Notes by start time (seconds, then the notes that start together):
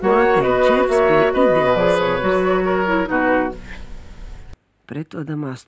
0.00 A#3 F#4 C#5 F#5
0.40 B3 B4 D#5
0.88 A#3 C#5 E5
1.33 B3 B4 D#5
1.75 F3 G#4 D5
1.99 C#5
2.20 F#3 F#4
2.65 A#4
2.86 E4
3.05 B2 D#4 F#4 B4